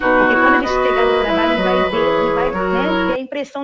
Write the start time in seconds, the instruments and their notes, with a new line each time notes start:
0.00 bassoon B2, clarinet D#4, oboe F#4, flute B4
0.27 clarinet E4, flute C#5
0.61 bassoon B3, clarinet F#4, oboe B4, flute D#5
0.96 bassoon A#3
1.25 bassoon G#3, clarinet E4, flute E5
1.56 bassoon F#3, clarinet F#4, flute D#5
1.90 bassoon E3, clarinet G#4, flute C#5
2.52 bassoon F#3, clarinet F#4, oboe A#4
2.82 clarinet E4